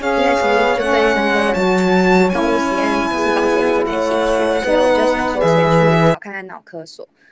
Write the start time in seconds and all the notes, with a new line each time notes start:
0.00 C#4 G#4 C#5 F5
0.40 B3
0.77 A3 C#4 F#5
1.16 G#3
1.53 F#3 F#4 A5
2.29 C#4 E4 G#5
3.10 B3 G#4
3.86 A3 C#5 F#5
4.62 B3 D#4 B4
5.37 E3 G#4 E5